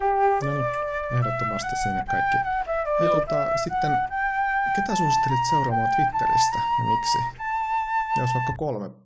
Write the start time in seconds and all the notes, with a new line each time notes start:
0.00 G4
0.41 D5
1.21 E5
1.62 F#5
2.07 G5
2.43 F#5
2.66 E5
2.85 D5
3.27 E5
3.68 F#5
4.09 G5
4.88 A5
5.29 A#5
5.70 G5
6.12 A5
6.50 A#5
7.38 A5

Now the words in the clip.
No niin, ehdottomasti siinä kaikki. Hei, Joo. tota, sitten ketä suosittelit seuraamaan Twitteristä ja miksi? Jos vaikka kolme